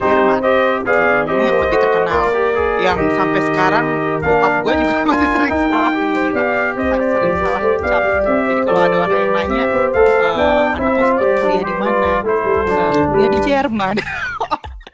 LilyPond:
<<
  \new Staff \with { instrumentName = "trumpet" } { \time 4/4 \tempo 4 = 142 c''4 dis''4 f''4 dis''4~ | dis''4 d''2 dis''4~ | dis''2 f''4 g''4 | gis''4 g''2 f''4 |
dis''8 d''2 f''4 e''8~ | e''8 d''2 e''4 f''8~ | f''8 g''4 e''4 d''4 c''8 | d''4 c''2 b'4 | }
  \new Staff \with { instrumentName = "horn" } { \time 4/4 g'4 c''4 d''4 c''4~ | c''4 ais'2.~ | ais'1~ | ais'2~ ais'8 c''8 d''4 |
c''4. b'8 c''8 d''4. | c''4. b'4 c''4.~ | c''8 d''4 c''2 b'8~ | b'4 a'2 g'4 | }
  \new Staff \with { instrumentName = "trombone" } { \time 4/4 dis'4 g'4 gis'4 g'4 | fis'4 f'8 g'8 gis'4 g'4~ | g'2 d'4 dis'4 | f'4 dis'8 f'8 g'2~ |
g'1~ | g'8 a'4 g'2 a'8~ | a'8 d'4 e'8 f'8 g'8 d'8 g'8 | f'4 e'4 d'2 | }
  \new Staff \with { instrumentName = "tuba" } { \time 4/4 c'2 b4 c'8 ais8 | a4 ais2 dis4~ | dis2 ais4 dis'4 | d'4 dis'2 b4 |
c'4 f8 g8 a8 b8 g8 c'8~ | c'8 f4 g4 c'8 b8 a8~ | a8 b4 c'4 g4.~ | g4 a8 g8 fis8 d8 g4 | }
>>